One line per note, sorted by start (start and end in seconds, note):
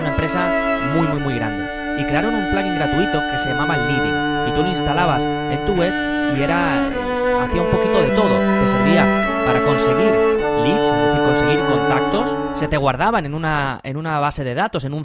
0.00 1.15 C#4
0.00 1.16 E4
0.00 6.93 A4
0.00 1.15 E5
1.16 3.45 D4
1.16 9.23 D4
1.16 8.07 F#5
3.45 5.76 D3
5.78 6.36 D4
6.37 6.92 C#4
6.92 7.50 B3
6.92 9.24 B4
7.50 8.07 A3
8.07 9.22 G3
8.07 10.37 E5
9.23 10.39 A3
9.23 10.38 C#4
9.23 12.71 A4
10.37 12.70 D3
10.37 11.55 D4
10.37 12.68 F#5
11.55 12.70 C#4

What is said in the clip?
una empresa muy, muy, muy grande. Y crearon un plugin gratuito que se llamaba Leading, y tú lo instalabas en tu web y era, eh, hacía un poquito de todo, te servía para conseguir leads, es decir, conseguir contactos, se te guardaban en una, en una base de datos, en un